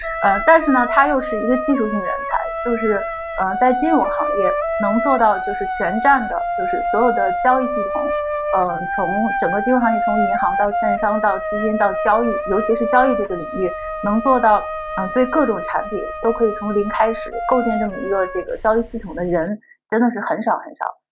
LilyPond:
\new Staff \with { instrumentName = "flute" } { \time 4/4 \tempo 4 = 104 e''4 dis''8 e''16 fis''16 dis''4 cis''4 | e''2 fis''4 d''4 | e''4 fis''2 f''4~ | f''4 d''2 g''4~ |
g''4 f''4 g''8 f''8 dis''4~ | dis''4 d''8 dis''8 d''4 dis''4~ | dis''1~ | dis''2 f''4 cis''4 | }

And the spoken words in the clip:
呃但是呢他又是一个技术性人才，就是。呃，在金融行业能做到就是全站的，就是所有的交易系统，嗯，从整个金融行业，从银行到券商到基金到交易，尤其是交易这个领域，能做到，嗯，对各种产品都可以从零开始构建这么一个这个交易系统的人，真的是很少很少。